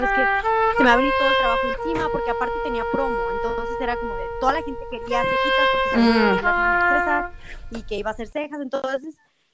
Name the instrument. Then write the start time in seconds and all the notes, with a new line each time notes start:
oboe
0.00 G4
0.43 A4
0.74 A#4
0.89 C5
1.77 A#4
5.09 C5
6.00 A#4
6.42 F4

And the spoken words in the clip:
es que se me va a venir todo el trabajo encima, porque aparte tenía promo, entonces era como de, toda la gente quería cejitas porque sabía que venía mm. la hermana de César y que iba a hacer cejas, entonces